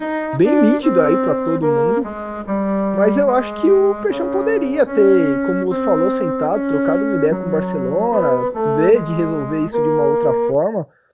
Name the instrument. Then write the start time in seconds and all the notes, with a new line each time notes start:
bassoon
0.00 D#4
0.43 D4
0.81 C4
1.61 A#3
2.03 G#3
2.46 G3
3.25 G#3
4.08 C#3
4.85 C#4
5.69 C4
6.50 C#4
7.30 F#3
8.10 B3
8.54 A3
8.93 G#3
9.71 A#3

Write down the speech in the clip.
bem nítido aí para todo mundo. Mas eu acho que o Peixão poderia ter, como você falou, sentado, trocado uma ideia com o Barcelona, ver de resolver isso de uma outra forma.